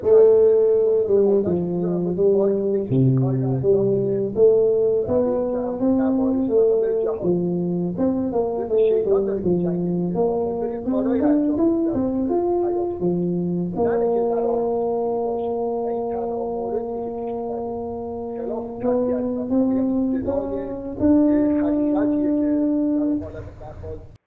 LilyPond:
\new Staff \with { instrumentName = "tuba" } { \time 4/4 \tempo 4 = 83 a4. g8 f4 g4 | c4 g4 a4 b4 | c'4 a4 f4 c'8 ais8 | a8 g8 f4 ais4 c'8 d'8 |
e'8 c'8 f'4 f4 ais4~ | ais1~ | ais2 b4 c'4 | cis'4 d'2. | }